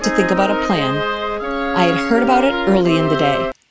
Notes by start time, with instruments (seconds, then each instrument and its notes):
0.00 bassoon C4, clarinet D#4, oboe G#4, flute D#5
0.36 oboe A#4
0.68 bassoon G#3, clarinet G#4, oboe C5
1.39 bassoon C#4, oboe C#5, flute F5
2.13 clarinet G4, oboe A#4
2.48 clarinet F4
2.82 bassoon C4, clarinet G4, oboe C5, flute E5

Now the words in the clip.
to think about a plan. I had heard about it early in the day.